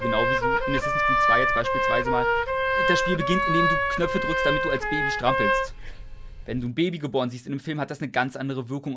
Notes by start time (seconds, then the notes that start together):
0.00 C5
0.41 A#4
0.60 C5
0.81 D5
1.63 C5
2.05 A#4
2.46 C5
3.18 C#5
4.01 C5
4.80 G#4
5.25 C5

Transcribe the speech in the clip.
Genau wie in Assassin's Creed 2 jetzt beispielsweise mal das Spiel beginnt, indem du Knöpfe drückst, damit du als Baby strampelst. Wenn du ein Baby geboren siehst in einem Film, hat das eine ganz andere Wirkung